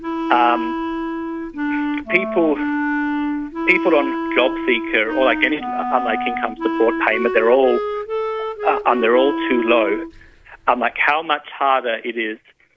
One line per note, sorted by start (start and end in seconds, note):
0.00 1.51 E4
1.53 2.04 D4
2.04 2.53 A3
2.53 3.51 D4
3.51 5.03 E4
5.04 5.54 D#4
5.58 6.56 B3
6.56 7.07 E4
7.08 7.58 F#4
7.60 8.06 G#4
8.06 8.56 A4
8.56 8.81 G#4
8.84 9.09 F#4
9.09 10.10 E4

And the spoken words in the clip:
um, people people on job seeker or like any unlike income support payment, they're all uh, um, they're all too low. I'm um, like how much harder it is